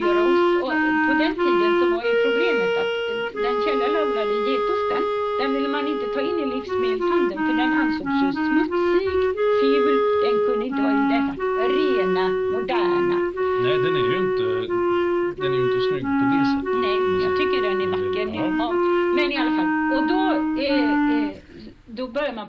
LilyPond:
\new Staff \with { instrumentName = "clarinet" } { \time 4/4 \tempo 4 = 90 f'4 dis'4 f'4 ais'4~ | ais'4 gis'2.~ | gis'2 fis'8 f'8 dis'4 | cis'8 dis'8 f'8 fis'8 gis'2 |
cis'4 fis'2 f'4 | fis'2 f'4 fis'4 | cis'4 fis'2~ fis'8 dis'8 | f'4 dis'2 d'4 | }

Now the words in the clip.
göra ost. Och på den tiden så var ju problemet att eh, den källarlagrade getosten, den ville man inte ta in i livsmedelshandeln för den ansågs ju smutsig, ful, den kunde inte vara i detta rena, moderna. Nej, den är ju inte den är ju inte snygg på det sättet. Nej, jag säger. tycker den är Men vacker. nu. ja. Ja. Men i alla fall. Och då, eh, eh, då börjar man